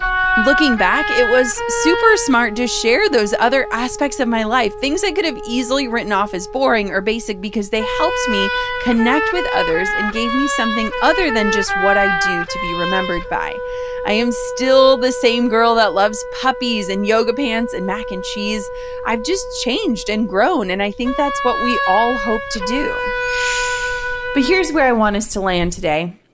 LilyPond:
\new Staff \with { instrumentName = "oboe" } { \time 4/4 \tempo 4 = 77 fis'4 gis'4 ais'4 gis'4~ | gis'1~ | gis'2 b'4. a'8 | b'8 gis'8 cis''4 b'8 a'8 g'4 |
c''4 b'2.~ | b'1~ | b'2. cis''4~ | cis''4 b'2. | }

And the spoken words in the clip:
looking back, it was super smart to share those other aspects of my life, things I could have easily written off as boring or basic because they helped me connect with others and gave me something other than just what I do to be remembered by. I am still the same girl that loves puppies and yoga pants and mac and cheese. I've just changed and grown, and I think that's what we all hope to do. But here's where I want us to land today.